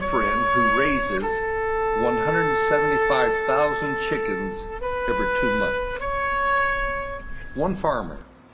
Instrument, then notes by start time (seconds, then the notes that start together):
oboe
0.00 C#5
1.21 A4
4.81 B4
6.00 C#5